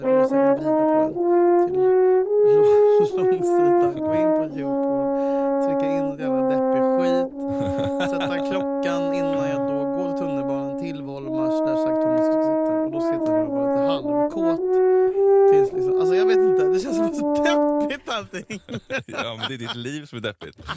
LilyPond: \new Staff \with { instrumentName = "horn" } { \time 4/4 \tempo 4 = 107 c'8 cis'8 dis'4 f'4 fis'4 | gis'4. fis'8 f'4 dis'4 | cis'2. c'4~ | c'4 cis'2.~ |
cis'1 | dis'2. e'8 dis'8 | cis'4 d'8 e'8 fis'4 g'4 | fis'2 e'8 d'4. | }